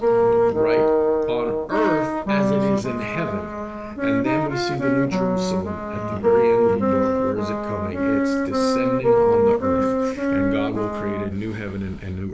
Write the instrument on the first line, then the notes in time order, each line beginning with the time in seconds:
bassoon
0.00 A#3
0.53 D#3
1.70 D#4
2.25 G3
2.82 G#3
3.95 C#4
4.24 D#4
4.49 F4
4.78 C#4
5.11 F#3
5.63 G#3
6.22 A#3
6.79 C4
7.35 G#3
7.92 C#4
8.50 C4
9.03 A#3
9.59 C4
10.15 C#4
10.74 G#3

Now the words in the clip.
Hallelujah. Right? On earth as it is in heaven. And then we see the New Jerusalem at the very end of the book. Where is it coming? It's descending on the earth, and God will create a new heaven and, and new